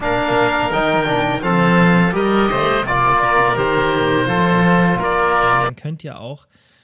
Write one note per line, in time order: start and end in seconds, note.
0.00 0.70 A#3
0.00 0.72 D4
0.00 1.43 A#4
0.00 0.72 F5
0.71 1.42 D#3
0.71 1.05 D#4
0.71 1.42 G5
1.05 1.41 D4
1.42 2.13 F3
1.42 2.11 C4
1.42 2.14 A4
1.42 2.13 F5
2.11 2.49 G3
2.11 2.83 G4
2.11 2.50 A#4
2.11 2.86 D#5
2.50 2.83 A3
2.50 2.86 C5
2.83 3.55 A#3
2.83 3.55 F4
2.83 3.21 D5
2.83 3.57 D5
3.21 4.28 A#4
3.55 4.27 D#3
3.55 4.25 G4
3.55 5.00 C5
4.25 4.98 F3
4.25 5.68 F4
4.25 4.98 A4
4.98 5.70 A#3
4.98 5.69 A#4
4.98 5.70 D5